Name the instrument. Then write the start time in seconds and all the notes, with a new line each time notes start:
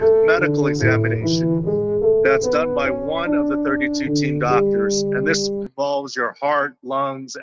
tuba
0.00 A3
0.39 D3
0.79 A2
1.21 E3
1.65 G#3
2.01 A3
2.43 B3
2.84 C#4
3.24 D4
4.05 D3
4.49 G3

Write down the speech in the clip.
medical examination that's done by one of the 32 team doctors, and this involves your heart, lungs,